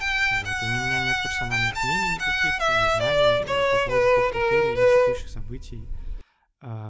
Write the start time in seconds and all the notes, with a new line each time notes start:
0.00 G5
0.45 F#5
1.50 G5
1.75 A5
2.19 F#5
2.59 E5
3.00 D5
3.47 C#5
3.88 B4
4.32 A#4
4.75 B4